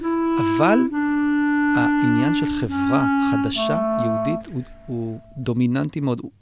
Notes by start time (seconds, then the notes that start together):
0.00 E4
0.89 D4
2.66 C#4
3.53 A3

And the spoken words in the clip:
אבל העניין של חברה חדשה, יהודית, הוא, הוא דומיננטי מאוד.